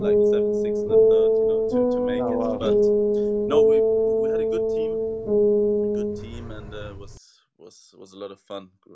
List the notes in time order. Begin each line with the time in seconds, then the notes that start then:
0.00 G#3
0.88 A3
1.71 B3
2.63 G#3
3.49 A3
5.26 G#3